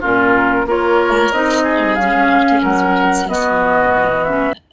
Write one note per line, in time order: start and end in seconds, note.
0.00 0.65 A#2
0.00 0.66 C#4
0.00 0.65 F4
0.00 0.68 A#4
0.65 1.31 A#3
0.65 1.31 F4
0.65 1.63 A#4
0.65 1.32 C#5
1.32 1.97 C4
1.32 1.98 D#4
1.32 1.95 D#5
1.63 2.60 G#4
1.95 2.62 C#4
1.95 3.27 C#4
1.95 2.60 F5
2.61 3.28 F#3
2.61 3.26 A#4
2.61 3.28 F#5
3.27 4.25 B3
3.27 4.53 B3
3.27 4.53 F#4
3.27 4.23 D#5
4.23 4.53 C#4
4.23 4.53 E5